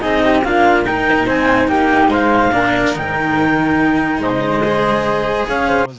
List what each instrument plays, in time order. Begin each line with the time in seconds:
0.00 cello C4 D#4, flute G#4, clarinet D#5
0.24 flute G4
0.42 cello A#3 D4, flute F4, clarinet F5
0.84 cello D#4, flute A#4, clarinet G5
1.26 cello C4, flute C5, clarinet G#5
1.67 cello A#3, flute G4, clarinet G5
2.07 cello G#3, flute C5, clarinet F5
2.51 cello A#3 D4, flute A#4
2.93 cello D#3 D#4, clarinet G5
4.17 cello G#3, flute C5, clarinet D#5
4.64 cello G#4
5.48 cello C#4, flute C#5, clarinet F5
5.67 flute C5